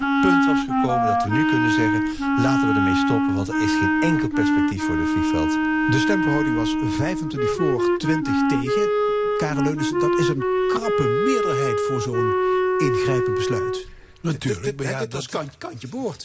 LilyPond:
\new Staff \with { instrumentName = "clarinet" } { \time 4/4 \tempo 4 = 139 cis'4. c'8 ais4 dis'4~ | dis'4 cis'2. | dis'2 d'4 dis'4~ | dis'1~ |
dis'4 gis'8 fis'8 f'8 dis'8 cis'4 | gis'2 cis'8 dis'8 f'4 | fis'4 gis'2. | fis'1 | }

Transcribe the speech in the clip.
punt was gekomen dat we nu kunnen zeggen... laten we ermee stoppen, want er is geen enkel perspectief voor dit vliegveld. De stemverhouding was 25 voor, 20 tegen. Karel Leunissen, dat is een krappe meerderheid voor zo'n ingrijpend besluit. Natuurlijk. Maar ja, dat is kant, kantje boord.